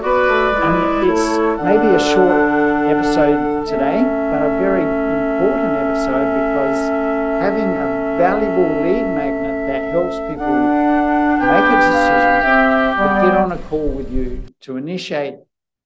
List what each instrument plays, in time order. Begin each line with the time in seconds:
0.00 bassoon B3, clarinet F#4, oboe B4, flute D5
0.27 bassoon A3
0.51 bassoon G#3
0.57 clarinet E4
1.05 bassoon A3, oboe A4, flute C#5
1.56 bassoon D3, clarinet D4, flute F#5
3.64 bassoon A3, clarinet C#4, flute E5
10.36 bassoon D4, clarinet D4, flute F#5
11.38 bassoon B3, oboe G4, flute G5
11.92 flute F5
12.42 bassoon C4, clarinet C4, flute E5
12.95 bassoon G3, clarinet B3, flute D5